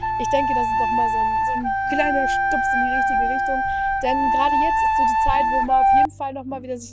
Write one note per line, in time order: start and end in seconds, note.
0.00 1.62 A5
1.63 4.03 G5
4.03 5.65 A5
5.67 6.05 G5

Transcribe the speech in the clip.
ich denke, das ist nochmal so ein, so ein kleiner Stups in die richtige Richtung. Denn gerade jetzt ist so die Zeit, wo man auf jeden Fall nochmal wieder sich